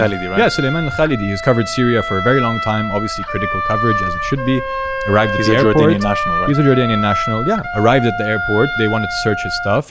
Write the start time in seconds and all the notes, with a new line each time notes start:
0.00 F5
1.09 E5
3.26 D5
4.36 C5
5.99 D5
6.52 E5
7.62 F5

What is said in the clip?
al-Khalidi, right? Yeah, Suleiman al-Khalidi. He's covered Syria for a very long time. Obviously, critical coverage as it should be. Arrived He's at the airport. He's a Jordanian national, right? He's a Jordanian national. Yeah, arrived at the airport. They wanted to search his stuff.